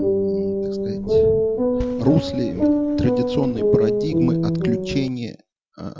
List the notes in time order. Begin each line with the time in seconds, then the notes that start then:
0.00 G3
1.07 A3
1.57 B3
2.03 C#4
2.59 D4
3.04 B3
3.57 G#3
4.10 E3
4.59 F#3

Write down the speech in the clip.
так сказать, русле традиционной парадигмы отключения,